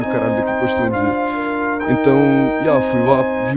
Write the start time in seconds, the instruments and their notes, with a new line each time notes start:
0.00 tuba C4, trombone D#4, horn C5, trumpet G#5
0.46 trumpet G5
0.90 tuba D4, trombone F4, trumpet F5
1.35 horn A#4
1.79 tuba D#4, trombone D#4, trumpet G5
2.65 tuba C4, horn C5, trumpet G#5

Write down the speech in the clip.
um caralho do que é que eu estou a dizer. Então, já, yeah, fui lá, vi